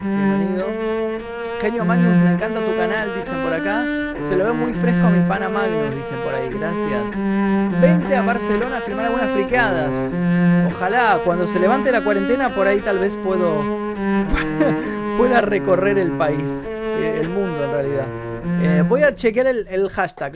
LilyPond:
\new Staff \with { instrumentName = "cello" } { \time 4/4 \tempo 4 = 101 g4 a4 ais4 f4 | a4 ais8 c'8 d'4 d8 dis8 | f4 a4 ais4 gis4 | g4 f8 g8 gis8 ais8 c'4 |
c4 f4 ais4 gis4 | cis'4 c'8 ais8 gis4. g8 | dis4 gis4 cis2 | a4 ais4 ais,4 f4 | }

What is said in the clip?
bienvenido. Genio Magnus, me encanta tu canal, dicen por acá. Se lo ve muy fresco a mi pana Magnus, dicen por ahí, gracias. Vente a Barcelona a filmar algunas fricadas. Ojalá, cuando se levante la cuarentena, por ahí tal vez puedo pueda recorrer el país, el mundo en realidad. Eh, voy a chequear el, hashtag.